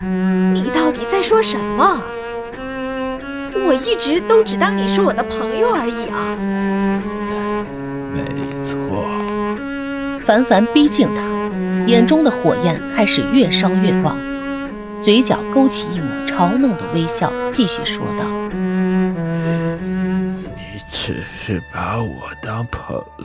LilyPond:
\new Staff \with { instrumentName = "cello" } { \time 4/4 \tempo 4 = 94 fis4 b8 ais8 gis4 ais4 | c'4 cis'8 c'8 ais8 gis8 g4 | a4 ais8 gis8 g4 gis4 | cis2 gis4 cis'4 |
ais4 gis4 fis4 b4 | cis'4 fis4 cis'4 gis4~ | gis4 cis'4 ais4 b8 ais8 | gis4 fis4 e4 fis4 | }